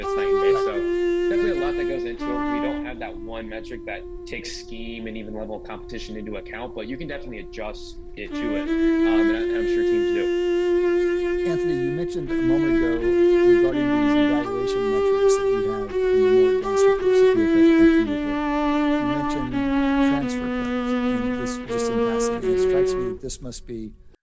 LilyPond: \new Staff \with { instrumentName = "viola" } { \time 4/4 \tempo 4 = 83 g'4 f'2 d'4 | f'1~ | f'2.~ f'8 d'8 | e'4 f'2.~ |
f'4 e'4 f'4 d'4 | g'2 fis'4 g'8 fis'8 | e'4 d'2 cis'4 | b2 ais4 fis4 | }